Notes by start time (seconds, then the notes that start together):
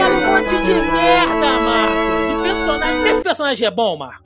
0.00 B3 D#4 B4 F#5
0.22 A3
0.45 G#3 E4 G#5
0.62 F#3 A4
0.83 E3 B4
1.24 A3 C#5 E5
2.37 F#5
2.80 B3 D#4 B4
3.01 A4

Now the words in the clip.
fala um monte de merda, Marcos. O personagem, esse personagem é bom, Marcos?